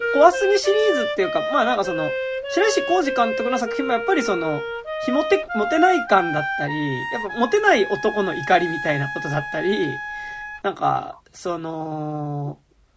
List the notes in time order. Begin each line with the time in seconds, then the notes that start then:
0.00 A#4
0.31 C5
0.63 D5
1.18 D#5
1.82 C5
2.42 C#5
3.02 C5
3.64 A#4
4.84 D#5
5.48 F5
6.06 G5
6.66 A#5
7.27 G#5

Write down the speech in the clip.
怖すぎシリーズっていうか、まあなんかその、白石浩二監督の作品もやっぱりその、ひもて、モテない感だったり、やっぱモテない男の怒りみたいなことだったり、なんか、その、